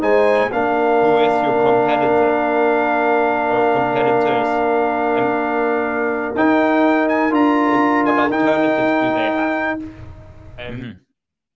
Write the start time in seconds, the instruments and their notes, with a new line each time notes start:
0.00 tuba G#3, trombone D#4, horn C5, trumpet G#5
0.52 tuba A#3, trombone D4, horn A#4, trumpet F5
6.34 tuba D#4, trombone D#4, trumpet G5
7.08 trumpet G#5
7.30 tuba D4, trombone F4, trumpet A#5
8.05 trumpet G#5
8.30 tuba D#4, trombone D#4, trumpet G5